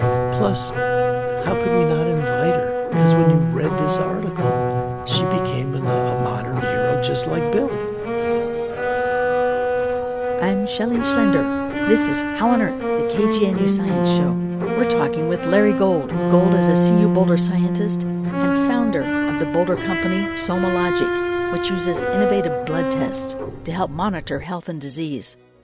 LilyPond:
\new Staff \with { instrumentName = "double bass" } { \time 4/4 \tempo 4 = 82 b,4 b4 ais4 b4 | e4 fis4 b,4 fis4 | b,4 b4 ais8 gis8 ais4 | b2. cis'4 |
d'4 c'8 ais8 a8 g8 f4 | ais4 c'4 f2~ | f4 cis'4 d'4 e'4 | f'2 b4 c'4 | }